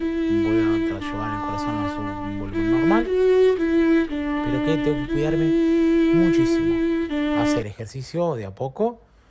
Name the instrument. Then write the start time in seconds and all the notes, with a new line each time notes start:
viola
0.00 E4
0.99 D4
2.53 E4
3.05 F#4
3.57 E4
4.09 D4
5.08 E4
7.09 D4